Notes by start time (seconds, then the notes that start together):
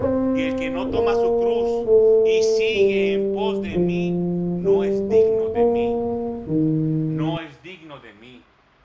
0.00 C4
0.92 A#3
1.85 A3
2.74 G3
3.74 F3
4.63 G3
5.09 A3
5.54 A#3
6.46 D#3